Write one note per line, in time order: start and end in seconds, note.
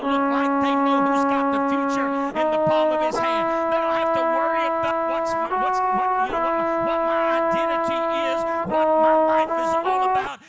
0.00 2.34 C#4
2.34 3.13 D#4
3.15 5.50 E4
5.50 6.29 F#4
6.32 8.68 E4
8.69 9.47 D#4
9.47 9.84 E4
9.84 10.23 F#4